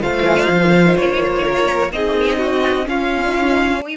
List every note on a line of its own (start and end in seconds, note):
0.00 0.47 A3
0.00 1.90 F4
0.00 1.43 C5
0.00 0.96 F5
0.47 0.95 F3
0.96 1.93 A#3
0.96 1.91 C#5
1.43 1.91 A#4
1.92 2.88 C4
1.92 2.85 D#4
1.92 2.38 G#4
1.92 2.87 D#5
2.38 2.85 F#4
2.85 3.80 C#4
2.85 3.82 C#4
2.85 3.82 F4
2.85 3.82 F5